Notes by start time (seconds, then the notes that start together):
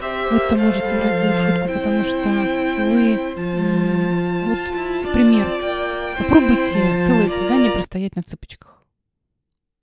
0.00 C4 G4 C5 E5
0.27 A#3
0.56 A3 A4 F5
0.83 G3
1.11 F3
1.67 C4 E4 G5
3.35 F3 F4 A5
4.46 F4
4.75 E4
5.03 D4 D5
5.31 C4
5.60 A#3 G5
6.15 C4 E4 C5
6.70 F3 F4 A5
7.26 A#3 D5 A#5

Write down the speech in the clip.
это может сыграть злую шутку, потому что вы... Вот пример. Попробуйте целое свидание простоять на цыпочках.